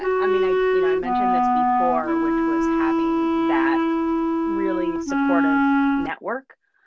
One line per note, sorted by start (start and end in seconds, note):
0.00 1.01 F#4
1.01 2.03 B3
2.03 5.05 E4
5.05 6.07 C#4